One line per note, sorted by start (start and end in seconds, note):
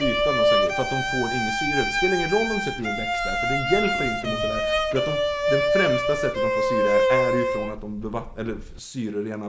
0.00 0.69 D5
0.69 2.80 G5
2.84 4.23 F5
4.23 4.94 D#5
4.95 6.34 D5
6.34 7.75 C5